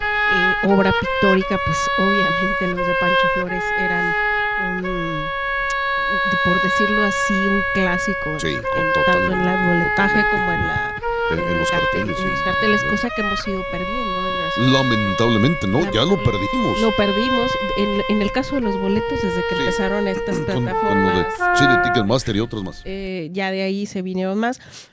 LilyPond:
\new Staff \with { instrumentName = "oboe" } { \time 4/4 \tempo 4 = 87 gis'4 ais'8 c''8 cis''2 | c''4 gis'2 cis''4~ | cis''1~ | cis''8 c''4 gis'2~ gis'8 |
ais'8 c''4 cis''4. dis''8 cis''8~ | cis''2. c''4~ | c''2. ais'4~ | ais'2 a'4 f'4 | }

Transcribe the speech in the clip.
eh, obra pictórica, pues obviamente los de Pancho Flores eran un por decirlo así, un clásico, tanto en el boletaje como en la en, los carteles, en los carteles, cosa que hemos ido perdiendo, desgraciadamente. Lamentablemente, no, ya lo perdimos. Lo perdimos. En, en, el caso de los boletos, desde que empezaron estas plataformas, sí, de Ticketmaster y otros más. Eh, ya de ahí se vinieron más